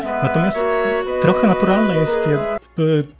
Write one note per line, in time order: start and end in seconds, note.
0.00 0.53 G#3
0.00 0.52 B3
0.00 0.53 B4
0.00 1.03 E5
0.53 1.04 A#3
0.53 2.08 F#4
0.53 1.04 C#5
1.04 2.04 B3
1.04 2.58 B4
1.04 2.33 D#5
2.04 2.30 A#3
2.04 2.58 G#4
2.33 2.58 G#3
2.33 2.58 E5